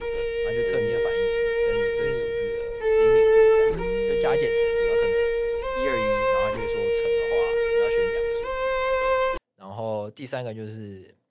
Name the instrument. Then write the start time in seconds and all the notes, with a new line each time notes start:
viola
0.00 A#4
2.80 A4
3.78 A#4
5.62 C5
6.57 A#4
8.43 C5